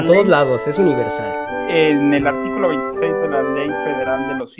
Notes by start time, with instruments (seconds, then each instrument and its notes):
0.00 tuba C#4, trombone E4, horn A4, trumpet E5
0.73 trombone D4, tuba D4, trumpet F#5
1.46 tuba B3, horn G4, trumpet G5
2.20 tuba C4, trombone C4, trumpet E5
2.93 tuba G3, trombone B3, trumpet D5
3.29 tuba A3, trombone C4
3.66 tuba B3, trombone D4, trumpet G5
4.03 tuba C4, trombone E4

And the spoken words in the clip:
en todos ley- lados, es universal. En el artículo 26 de la Ley Federal de los